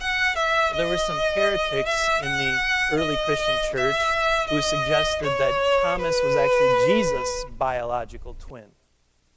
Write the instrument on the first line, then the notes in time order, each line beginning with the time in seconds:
violin
0.00 F#5
0.35 E5
0.73 D#5
1.85 E5
2.22 F#5
2.97 D#5
3.77 E5
4.47 D#5
5.23 C#5
5.98 B4